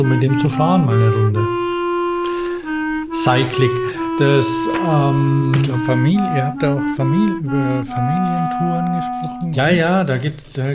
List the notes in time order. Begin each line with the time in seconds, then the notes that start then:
0.00 D#4
0.25 D4
0.47 C4
0.87 G4
1.32 F4
2.61 D#4
3.07 E4
3.49 F#4
3.93 E4
5.68 D#4
6.11 B3
6.54 C#4
6.74 D4
6.96 E4
7.43 C#4
7.85 B3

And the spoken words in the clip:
um mit dem zu fahren, mal eine Runde. Cyclic. Das, ähm, ich glaube, Familie, ihr habt da auch Familie, über Familientouren gesprochen. Ja, ja, da gibt es da